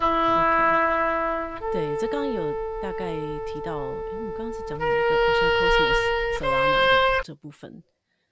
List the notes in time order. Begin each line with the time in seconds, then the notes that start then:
0.00 E4
1.60 A4
4.79 A#4
6.42 C5